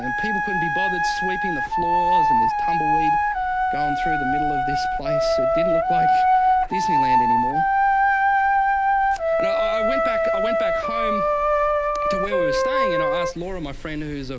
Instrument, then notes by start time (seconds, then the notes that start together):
flute
0.00 G#5
1.69 A5
2.50 G#5
3.33 F#5
5.02 E5
5.81 F#5
6.70 A5
7.52 G5
9.18 E5
10.82 D5
12.30 C5